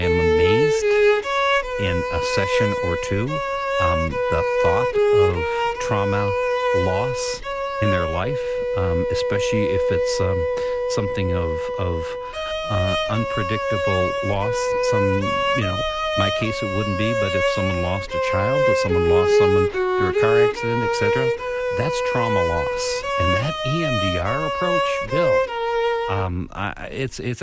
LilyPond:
\new Staff \with { instrumentName = "violin" } { \time 4/4 \tempo 4 = 73 a'4 gis'8 cis''8 b'2 | cis''4 b'4 gis'8 ais'8 b'4~ | b'4 cis''4 b'2~ | b'2. dis''4 |
cis''4. b'4 cis''8 dis''4 | cis''2 c''4 gis'4 | fis'8 gis'8 ais'4 b'2 | cis''8 dis''4 cis''4 c''8 ais'4 | }